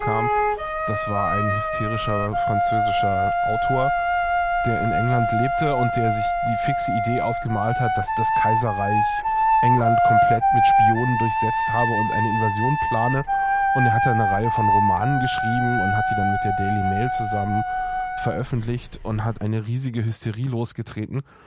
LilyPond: \new Staff \with { instrumentName = "flute" } { \time 4/4 \tempo 4 = 104 gis'4 dis''2. | f''1~ | f''1~ | f''4 fis''4 a''4 gis''4 |
a''4 f''4 g''4 a''4~ | a''2. g''4~ | g''4 a''4 fis''2~ | fis''1 | }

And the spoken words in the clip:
kam. Das war ein hysterischer französischer Autor, der in England lebte und der sich die fixe Idee ausgemalt hat, dass das Kaiserreich England komplett mit Spionen durchsetzt habe und eine Invasion plane und er hat da eine Reihe von Romanen geschrieben und hat die dann mit der Daily Mail zusammen veröffentlicht und hat eine riesige Hysterie losgetreten,